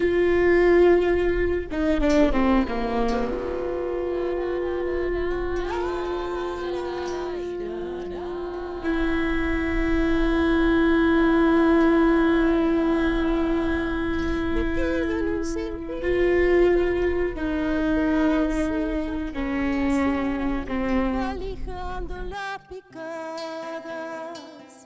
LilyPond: \new Staff \with { instrumentName = "viola" } { \time 4/4 \tempo 4 = 90 f'2~ f'8 dis'8 d'8 c'8 | ais4 f'2.~ | f'1~ | f'4~ f'16 e'2~ e'8.~ |
e'1~ | e'1 | f'2 dis'2~ | dis'4 cis'2 c'4 | }